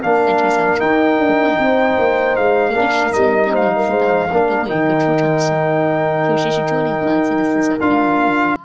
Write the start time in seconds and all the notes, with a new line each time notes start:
0.00 A#3 D4 A#4 F5
0.78 D#4 G5
1.18 D4
1.58 C4 C5
1.98 A#3
2.36 G#3 F5
2.72 A#3 D4 A#4
3.11 G3 D#4 D#5
3.51 C5 F5
3.75 A#4
3.88 G#3 C5
4.31 A#3 D4 A#4
4.67 D#3 D#4 G5
7.01 D#4
7.80 D4 F4 F5